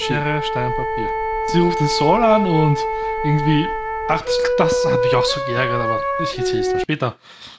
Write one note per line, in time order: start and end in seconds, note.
0.00 4.21 A4
4.25 5.27 B4
5.27 6.33 C#5
6.33 6.84 F#4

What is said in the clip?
Schere, Stein, Papier. Sie ruft den Saul an und irgendwie, ach, das, das hat mich auch so geärgert, aber ich erzähle es dann später.